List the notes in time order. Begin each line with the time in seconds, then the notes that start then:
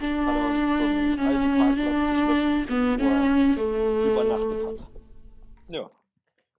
0.00 D4
1.17 C#4
1.76 D4
2.69 B3
2.99 C#4
3.56 A3